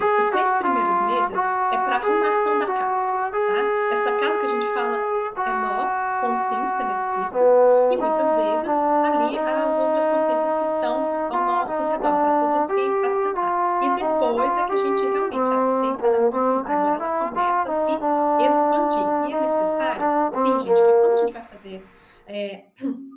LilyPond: \new Staff \with { instrumentName = "trombone" } { \time 4/4 \tempo 4 = 90 gis'8 fis'8 f'4 fis'4 gis'4 | fis'4 gis'2. | fis'2. b4 | dis'4 d'4 dis'2~ |
dis'4 f'8 dis'8 d'4 g'4 | f'4 dis'8 f'8 g'4 c'4 | ais8 c'8 d'8 e'8 f'8 dis'8 d'4~ | d'4 dis'4 d'8 c'8 ais4 | }